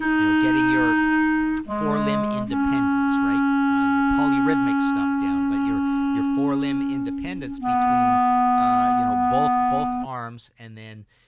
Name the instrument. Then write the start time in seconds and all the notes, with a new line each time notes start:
clarinet
0.00 D#4
1.64 G#3
2.47 C#4
7.60 B3